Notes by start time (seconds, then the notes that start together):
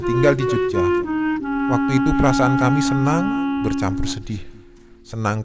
0.00 F4
0.36 F#4
0.71 F4
1.03 D#4
1.40 C#4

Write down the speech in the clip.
tinggal di Jogja. Waktu itu perasaan kami senang bercampur sedih. Senang